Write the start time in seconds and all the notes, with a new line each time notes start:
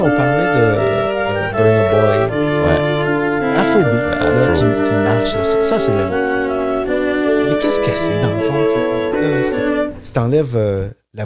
0.00 D4 A4 D5 F5
0.75 G3 A#4 E5
1.14 F5
1.34 G5
1.52 A3 A4 C#5 E5
1.92 G4
2.28 D3 F4 A4 D5
3.04 D4 F5
3.40 C4 E4
3.81 A#3 D4 D5
4.18 A3 C5
4.56 G3 A#4 E5
5.30 A3 C#4 A4
5.74 G4
6.08 A#3 F#4 F#5
6.48 E5
6.86 B3 D4 D5
7.24 A3
7.59 G#3 E4 B4
7.96 E3 G#4
8.37 A3 A4 C#5
8.75 B3
9.13 D4 F#4 B4
9.51 B3 D4 C#5
9.69 D5